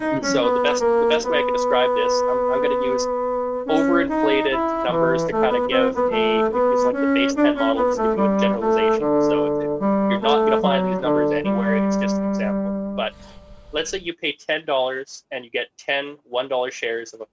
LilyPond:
\new Staff \with { instrumentName = "bassoon" } { \time 4/4 \tempo 4 = 147 dis'8 cis'8 b4 ais4 b4~ | b1~ | b4 cis'4 dis'4 e'4 | e4 a8 b8 c'8 b8 a4 |
b4 cis'4 d'8 cis'8 b8 a8 | g4 a4 d2 | g4 a4 fis4 d4 | g1 | }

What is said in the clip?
Hmm. So the best the best way I can describe this, I'm I'm going to use overinflated numbers to kind of give a using like the base 10 model just give you a generalization. So it, it you're not going to find these numbers anywhere. It's just an example. But let's say you pay ten dollars and you get 10 one dollar shares of a